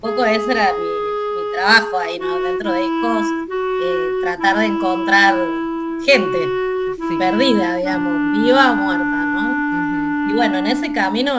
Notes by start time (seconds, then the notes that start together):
0.02 G#4
2.17 F#4
2.62 E4
3.47 F#4
4.37 E4
6.08 F#4
6.97 E4
7.81 D4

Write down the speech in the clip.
poco ese era mi, trabajo ahí, ¿no? Dentro de hijos, eh, tratar de encontrar gente perdida, digamos, viva o muerta, ¿no? Y bueno, en ese camino